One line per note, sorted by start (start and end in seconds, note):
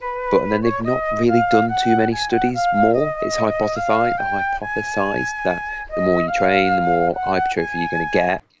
0.00 0.62 B4
0.62 0.83 C#5
0.84 1.26 D#5
1.27 1.68 F5
1.68 2.10 F#5
2.11 2.30 G#5
2.30 2.51 F#5
2.54 2.93 F5
2.93 3.75 D#5
3.75 4.17 F5
4.17 4.59 G5
4.61 5.87 G#5
5.89 6.27 D#5
6.27 7.11 F5
7.12 7.54 F#5
7.55 8.39 G#5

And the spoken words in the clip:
But and then they've not really done too many studies more. It's hypothesized, hypothesized that the more you train, the more hypertrophy you're going to get.